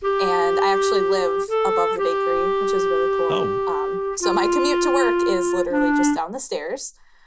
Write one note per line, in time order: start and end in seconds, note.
0.02 1.48 G4
1.48 1.97 A4
1.97 4.18 G4
4.20 5.68 F4
5.68 6.17 D4